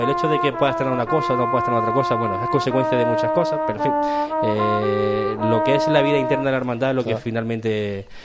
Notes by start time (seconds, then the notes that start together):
0.00 F4
0.52 E4
1.06 F4
2.69 D#4
3.77 D4
4.29 D#4
4.57 F4
4.82 G4
5.39 D#4